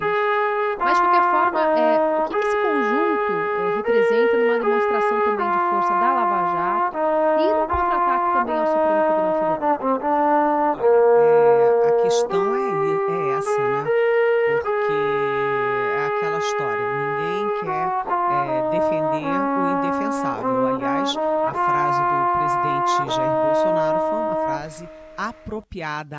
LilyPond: \new Staff \with { instrumentName = "trombone" } { \time 4/4 \tempo 4 = 78 gis'4 f'4 dis'4 gis'4~ | gis'4 ais'4 gis'4 f'4~ | f'4 dis'4 f'4 dis'4~ | dis'8 d'16 c'16 d'4 ais2 |
g'4. gis'8 ais'4 gis'4~ | gis'2. fis'8 f'8 | dis'4 cis'4. c'8 cis'8 dis'8 | f'2 dis'2 | }